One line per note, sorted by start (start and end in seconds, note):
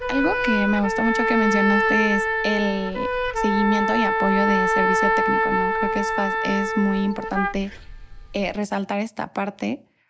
0.00 0.82 B4
0.82 2.92 A4
2.94 3.34 B4
3.34 7.32 A4
7.32 7.53 G4